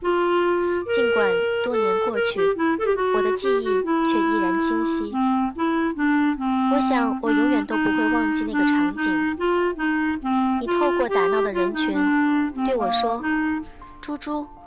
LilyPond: \new Staff \with { instrumentName = "clarinet" } { \time 4/4 \tempo 4 = 141 f'2 ais'2 | a'4 ais'8 g'8 e'8 a'16 g'16 fis'4 | g'8 fis'8 e'2. | c'4 e'4 d'4 c'4~ |
c'4 d'4 dis'2 | d'4 dis'4 f'4 dis'4 | c'4 f'4 g'4 f'8 dis'8 | d'4. c'8 ais4 dis'4 | }